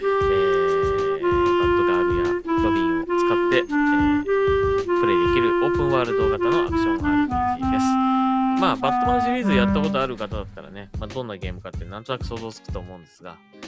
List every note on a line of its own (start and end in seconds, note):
0.00 1.19 G4
1.19 2.40 F4
2.44 3.05 E4
3.06 3.66 F4
3.66 4.24 D4
4.24 4.85 G4
4.85 6.06 F4
6.06 6.37 G4
6.37 6.67 F4
6.68 6.98 E4
7.00 7.26 D4
7.26 7.57 B3
7.57 8.77 C4
8.77 9.38 B3
9.39 9.99 G3